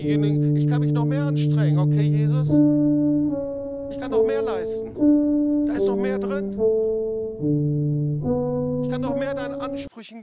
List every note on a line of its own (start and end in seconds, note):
0.00 2.47 D3
2.48 3.28 D4
3.28 4.10 C#4
4.10 4.92 A3
4.98 5.76 D4
5.76 6.57 G3
6.57 7.39 A3
7.39 8.21 D3
8.24 9.04 B3
9.04 9.87 C#4